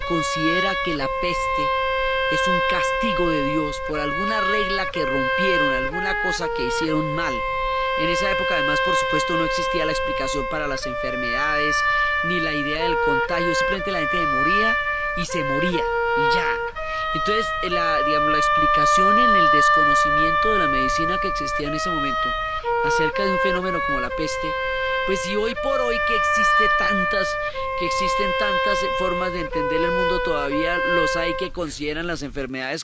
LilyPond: \new Staff \with { instrumentName = "oboe" } { \time 4/4 \tempo 4 = 61 cis''4 c''2. | cis''4 c''4 gis'8 ais'8 c''4~ | c''2. d''4~ | d''4 ais'8 c''8 d''4. c''8 |
ais'4 dis''4 d''2~ | d''2 dis''4 ais'8 c''8 | cis''8 c''4. d''2 | c''2 b'4 c''4 | }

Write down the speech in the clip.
considera que la peste es un castigo de Dios por alguna regla que rompieron, alguna cosa que hicieron mal. En esa época, además, por supuesto, no existía la explicación para las enfermedades, ni la idea del contagio, simplemente la gente moría y se moría, y ya. Entonces, la, digamos, la explicación en el desconocimiento de la medicina que existía en ese momento acerca de un fenómeno como la peste, pues si hoy por hoy que existe tantas, que existen tantas formas de entender el mundo, todavía los hay que consideran las enfermedades